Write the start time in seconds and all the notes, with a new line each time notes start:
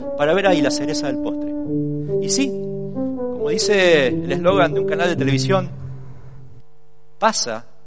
0.00 C#4
0.45 D4
1.65 D3
2.07 G3
2.95 C4
3.16 B3
3.38 A3
3.60 G3
3.82 F3
4.07 E3
4.26 F3
4.48 D3
4.71 G3
5.16 C3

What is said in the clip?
para ver ahí la cereza del postre. Y sí, como dice el eslogan de un canal de televisión, pasa